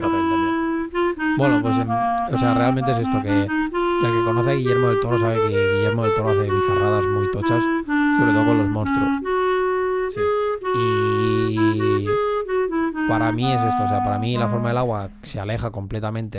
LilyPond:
\new Staff \with { instrumentName = "clarinet" } { \time 4/4 \tempo 4 = 130 e'2 f'8 dis'8 d'8 c'8 | ais4 c'4 ais8 c'8 d'8 dis'8 | f'2 g'4 f'8 a'8 | ais'4 a'8 g'8 fis'2 |
e'4 d'2 cis'4 | fis'2 gis'4 fis'4~ | fis'4 e'8 fis'8 gis'4 fis'8 e'8 | dis'4 b2 gis4 | }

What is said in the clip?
papel también. Bueno, pues, em, o sea, realmente es esto que, que el que conoce a Guillermo del Toro sabe que Guillermo del Toro hace bizarradas muy tochas, sobre todo con los monstruos. Sí. Y para mí es esto, o sea, para mí la forma del agua se aleja completamente